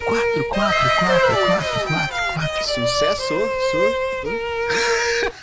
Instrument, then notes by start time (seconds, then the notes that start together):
violin
0.00 A#4
0.53 D#5
1.06 C5
1.32 D5
1.60 D#5
1.86 G5
2.11 F5
2.40 D#5
2.67 D5
3.18 C5
4.24 A#4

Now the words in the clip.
4, 4, 4, 4, 4, 4. Sucesso, su, su.